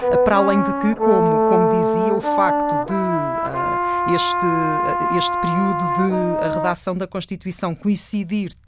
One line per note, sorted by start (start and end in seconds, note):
0.00 0.31 B3
0.31 0.96 C#4
0.96 2.22 A3
2.22 2.86 D4
2.87 3.52 E4
3.52 6.10 F4
6.10 6.74 D#4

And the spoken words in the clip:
Para além de que, como, como dizia, o facto de este, este período de redação da Constituição coincidir